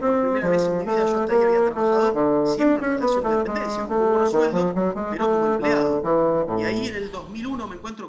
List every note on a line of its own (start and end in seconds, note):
0.00 0.42 C4
0.42 0.85 F3
0.85 1.28 A3
1.28 1.71 A#3
1.74 2.13 A3
2.13 2.56 D3
2.58 2.79 D4
2.80 3.00 C#4
3.00 3.21 B3
3.23 3.44 A3
3.46 3.88 G#3
3.88 4.31 A3
4.31 4.52 D#3
4.52 4.73 F3
4.75 4.94 F#3
4.94 5.16 G#3
5.17 5.59 A3
5.59 6.03 D3
6.03 6.46 E3
6.46 6.90 A2